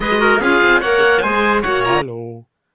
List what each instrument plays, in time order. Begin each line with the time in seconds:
0.00 cello G#3, clarinet G#4, trumpet B4, oboe D#5
0.17 clarinet F#4, trumpet A#4
0.40 cello C#4, clarinet F4, trumpet G#4, oboe F5
0.62 cello C4
0.80 cello A#3, clarinet A#4, trumpet C#5, oboe F#5
1.21 cello G#3, clarinet G#4, trumpet C5, oboe G#5
1.61 cello A#3, clarinet F#4, trumpet C#5, oboe F#5
1.84 clarinet F4, oboe A#5